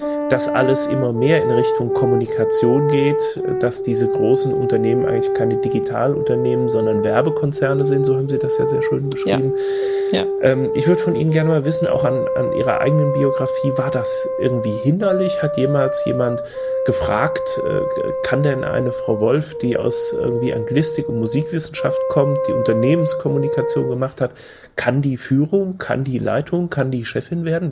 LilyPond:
\new Staff \with { instrumentName = "horn" } { \time 4/4 \tempo 4 = 80 d'4. a'4 g'8 a'4~ | a'8 fis'8 g'2. | a'2 g'4 a'4 | g'2 a'4 ais'8 c''8~ |
c''1 | d''2 c''2~ | c''2 ais'2~ | ais'4 c''2 ais'4 | }